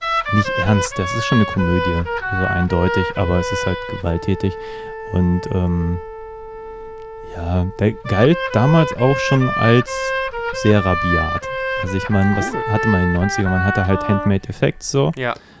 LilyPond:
\new Staff \with { instrumentName = "oboe" } { \time 4/4 \tempo 4 = 134 e''8 d''8 c''8 b'8 cis''4. b'8~ | b'8 ais'8 fis'4 ais'4 b'4~ | b'4 a'2.~ | a'1~ |
a'2 d''8 c''8 b'4 | c''4 d''4 c''4 ais'8 c''8 | d''4. c''4 b'8 g'4 | a'4. g'8 fis'4 d'4 | }